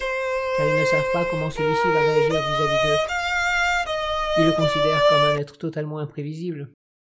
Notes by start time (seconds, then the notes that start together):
0.00 C5
1.56 A#4
2.30 D#5
3.08 F5
3.85 D#5
4.59 D5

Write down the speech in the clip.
car ils ne savent pas comment celui-ci va réagir vis-à-vis d'eux. Ils le considèrent comme un être totalement imprévisible,